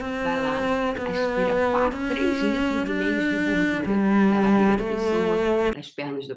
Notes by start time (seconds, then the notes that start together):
0.00 C4
0.97 B3
1.91 C#4
2.86 D4
3.85 G3
4.78 A3